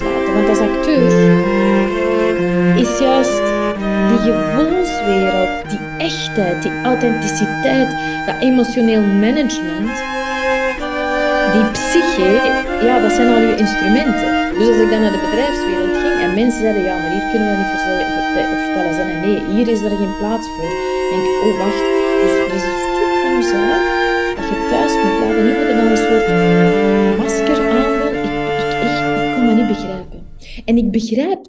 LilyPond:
<<
  \new Staff \with { instrumentName = "violin" } { \time 4/4 \tempo 4 = 64 c''2. d''4 | dis''4 f''4 g''2~ | g''2~ g''8 gis''4 g''8~ | g''8 gis''8 g''8 f''4 g''8 f''8 ais''8~ |
ais''4 gis''8 g''2~ g''8~ | g''4 ais''2. | a''4 g''4 a''4 f''4~ | f''4 e''4 f''2 | }
  \new Staff \with { instrumentName = "violin" } { \time 4/4 g'4 a'8 ais'8 c''4 ais'4~ | ais'1~ | ais'2~ ais'8 c''4 d''8~ | d''8 c''4. ais'2~ |
ais'1~ | ais'2 c''2~ | c''4 ais'4 a'2~ | a'1 | }
  \new Staff \with { instrumentName = "viola" } { \time 4/4 e'4 f'2. | dis'4. d'8 dis'2~ | dis'2.~ dis'8 d'8~ | d'8 dis'4 f'4 dis'4 f'8 |
dis'8 f'4 dis'2~ dis'8~ | dis'2 fis'4 g'4 | f'2 e'2 | d'4 cis'4 d'2 | }
  \new Staff \with { instrumentName = "cello" } { \time 4/4 c'4 f8 g8 a8 f8 ais8 gis8 | g8 dis8 ais4 dis2~ | dis4. dis'4 c'4 b8~ | b8 c'4 d'4 dis'4 d'8~ |
d'4. dis'2~ dis'8~ | dis'2. e'4 | f'2 cis'4 d'4 | f8 g8 a4 d2 | }
>>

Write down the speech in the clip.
laten? Want als acteur is juist die gevoelswereld, die echtheid, die authenticiteit, dat emotioneel management, die psyche, ja, dat zijn al uw instrumenten. Dus als ik dan naar de bedrijfswereld ging en mensen zeiden, ja, maar hier kunnen we dat niet vertellen. Zeiden, nee, hier is er geen plaats voor. Denk ik, oh, wacht. Dus er is een stuk van jezelf dat je thuis moet laten. En hier moet er dan een soort masker aandoen. Ik, ik, echt, ik kon dat niet begrijpen. En ik begrijp